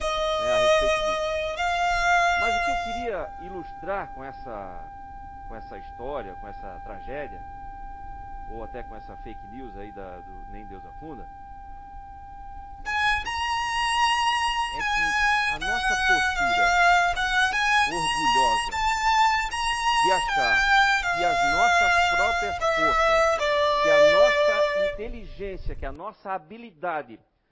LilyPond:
\new Staff \with { instrumentName = "violin" } { \time 4/4 \tempo 4 = 77 dis''2 f''2 | g''1~ | g''1~ | g''1~ |
g''8 gis''8 ais''2 gis''4 | fis''4 f''4 fis''8 gis''8 ais''4 | a''4 ais''4 g''4 f''4~ | f''4 e''4 d''2 | }